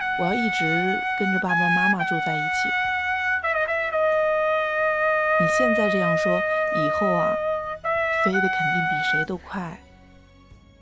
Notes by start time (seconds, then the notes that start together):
0.00 F#5
1.47 G#5
1.98 F#5
3.43 E5
3.54 D#5
3.67 E5
3.91 D#5
7.84 E5
8.32 F#5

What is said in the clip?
我要一直跟着爸爸妈妈住在一起。你现在这样说，以后啊，飞的肯定比谁都快。